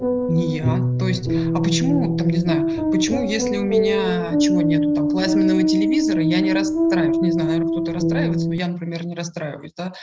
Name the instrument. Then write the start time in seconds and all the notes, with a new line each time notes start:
tuba
0.00 B3
0.63 B2
1.26 E3
2.46 E4
2.76 D#4
3.10 C#4
3.38 B3
3.68 A3
4.30 D4
5.21 D#4
6.74 E4
7.97 E3